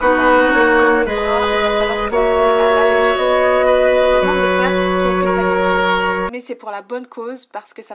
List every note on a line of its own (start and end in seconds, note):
0.00 0.53 B3
0.00 1.05 D#4
0.00 1.05 F#4
0.00 0.52 B4
0.53 1.06 A#3
0.53 1.05 C#5
1.05 2.10 G#3
1.05 2.10 G#4
1.05 2.10 B4
1.05 2.11 D#5
2.10 3.15 A#3
2.10 6.29 F#4
2.10 3.66 C#5
2.10 3.17 E5
3.17 4.21 B3
3.17 4.21 D#5
3.66 5.24 B4
4.21 6.29 F#3
4.21 6.29 C#5
5.24 6.29 A#4